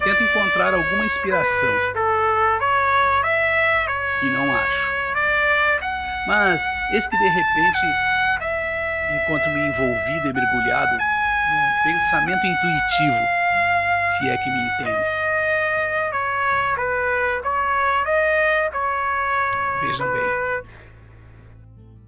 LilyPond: \new Staff \with { instrumentName = "trumpet" } { \time 4/4 \tempo 4 = 93 d''4 cis''4 b'4 a'4 | cis''4 e''4 cis''2 | d''4 fis''2 a''4 | fis''4 e''2. |
fis''4 gis''2 fis''4 | f''2 fis''4 dis''4~ | dis''4 cis''4 b'4 cis''4 | dis''4 cis''2 b'4 | }